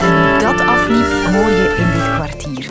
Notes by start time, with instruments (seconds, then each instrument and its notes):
0.00 tuba G3, cello C#4, oboe E4 A4
0.43 tuba F3, cello D4, oboe A4 D5
0.86 tuba G3, oboe A#4 E5
1.09 oboe F5
1.21 oboe G5
1.31 tuba A3, oboe A4 F5
1.75 tuba A2, cello C#4, oboe E5
1.98 oboe G4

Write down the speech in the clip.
En hoe dat afliep, hoor je in dit kwartier.